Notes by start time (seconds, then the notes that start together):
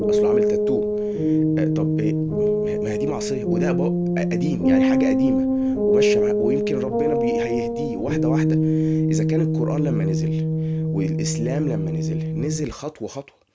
0.00 G#3
1.14 D#3
2.30 G#3
3.44 F3
4.63 C4
5.75 G#3
6.90 A#3
8.07 D#3